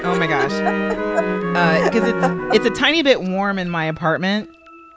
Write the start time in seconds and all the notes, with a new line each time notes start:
0.00 E4 G4 A#4 C#5
0.22 G#4
0.46 G3 D#4 A#4 D#5
0.95 G#3 G#4 B4
1.18 F#3
1.41 F3 C#4 C#5
1.90 F#3 F#4 A#4
2.15 F3
2.35 D#3 B3 B4